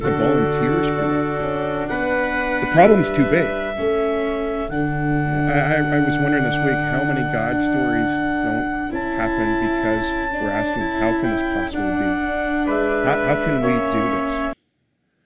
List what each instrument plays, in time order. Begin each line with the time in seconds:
0.00 tuba D3, viola D4, trumpet F#4, clarinet A4
0.95 tuba D4
1.41 tuba C#4
1.87 tuba B3, trumpet B4, clarinet F#5
2.82 tuba G3, clarinet E5
3.74 tuba A3, viola C#4, trumpet A4
4.69 tuba D3, viola D4, clarinet F#5
7.49 tuba D4
8.89 tuba C#4, viola E4, clarinet A5
10.31 viola D4
10.79 viola E4
11.22 clarinet G5
11.72 viola D4, tuba D4, clarinet F#5
12.65 tuba G#3, trumpet B4, clarinet E5
13.59 tuba A#3, viola C#4, trumpet C#5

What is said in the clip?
get the volunteers for that? The problem's too big. I, I, I was wondering this week how many God stories don't happen because we're asking, how can this possibly be? How, how can we do this?